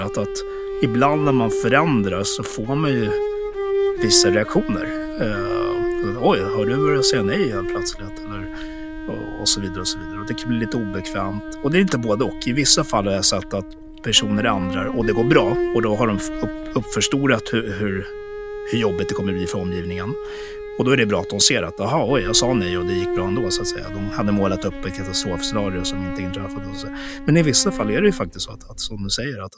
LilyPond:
\new Staff \with { instrumentName = "viola" } { \time 4/4 \tempo 4 = 68 g'2. gis'4 | g'8 f'8 dis'4 f'4 g'4~ | g'8 f'8 dis'2.~ | dis'1 |
c'4 f'4 dis'4 gis'4~ | gis'1~ | gis'4 f'2 dis'4 | cis'2. c'4 | }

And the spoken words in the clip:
Att, att ibland när man förändras så får man ju vissa reaktioner. Eh, alltså, Oj, har du börjat säga nej helt plötsligt? Eller, och, och, så vidare. och så vidare. Och Det kan bli lite obekvämt. Och det är inte både och. I vissa fall har jag sett att personer ändrar och det går bra. Och då har de upp, uppförstorat hur, hur, hur jobbigt det kommer bli för omgivningen. Och då är det bra att de ser att aha, oj, jag sa nej och det gick bra ändå. Så att säga. De hade målat upp ett katastrofscenario som inte inträffade. Och så. Men i vissa fall är det ju faktiskt så att, att som du säger, att,